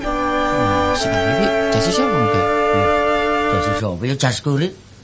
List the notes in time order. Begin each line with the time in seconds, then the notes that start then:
0.00 B3 D4 D5 G5
0.97 C#4 A4 E5
1.93 D4 D5 F5